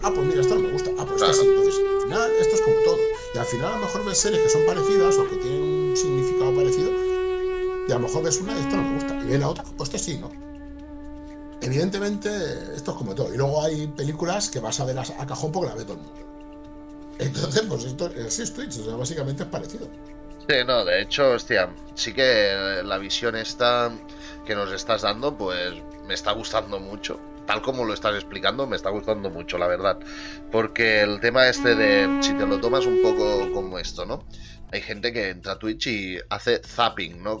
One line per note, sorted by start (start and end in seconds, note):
0.02 1.06 F#4
1.06 2.10 G4
2.10 3.14 A4
3.14 4.20 B4
4.21 4.73 A4
4.74 5.26 G4
5.27 8.43 F#4
8.45 9.47 C#4
9.47 31.55 D4
31.55 32.61 C#4
32.64 33.69 F#4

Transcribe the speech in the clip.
Ah, pues mira, esta no me gusta. Ah, pues esta sí. Entonces, al final, esto es como todo. Y al final, a lo mejor ves series que son parecidas o que tienen un significado parecido. Y a lo mejor ves una y esta no me gusta. Y ves la otra, pues esta sí, ¿no? Evidentemente, esto es como todo. Y luego hay películas que vas a ver a cajón porque la ve todo el mundo. Entonces, pues esto así es Twitch, o sea, básicamente es parecido. Sí, no, de hecho, hostia, sí que la visión esta que nos estás dando, pues me está gustando mucho. Tal como lo estás explicando, me está gustando mucho, la verdad. Porque el tema este de, si te lo tomas un poco como esto, ¿no? Hay gente que entra a Twitch y hace zapping, ¿no?